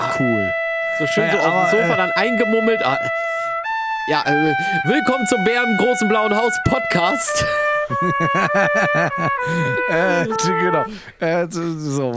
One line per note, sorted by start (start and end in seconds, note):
0.00 3.64 E5
3.64 4.24 A5
4.24 4.84 G5
4.84 6.64 F#5
6.64 7.25 E5
7.26 7.87 D5
7.89 8.47 C#5
8.47 9.08 D5
9.09 9.37 C#5
9.37 10.28 B4
10.30 10.90 A4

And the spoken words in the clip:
ah. cool. So schön Naja, so auf dem Sofa äh, dann eingemummelt. Ah, Ja, äh, willkommen zum Bär im großen blauen Haus Podcast. Äh, genau. Äh, so, so,